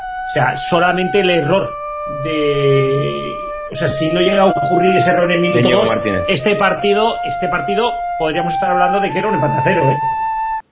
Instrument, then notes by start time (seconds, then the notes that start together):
flute
0.00 F#5
1.59 D5
3.72 D#5
4.47 F5
5.20 D5
6.37 D#5
6.76 F5
8.31 G5
9.07 A5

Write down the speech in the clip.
O sea, solamente el error de... O sea, si no llega a ocurrir ese error en el minuto Íñigo 2, Martínez. este partido, este partido podríamos estar hablando de que era un empate a cero, ¿eh?